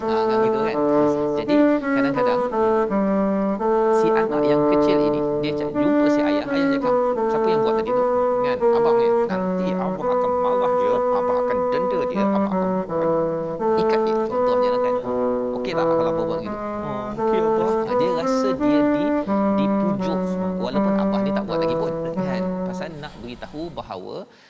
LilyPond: \new Staff \with { instrumentName = "bassoon" } { \time 4/4 \tempo 4 = 84 a4 d4 d'8 cis'8 b8 a8 | g4 a4 d2 | d'4 cis'8 b8 a4 b4 | ais4 fis4 b2~ |
b4 g8 fis8 e4 a4 | b4 b,4 e4 gis4 | a4 b8 c'8 d'4 g4 | fis4 g4 e4 fis4 | }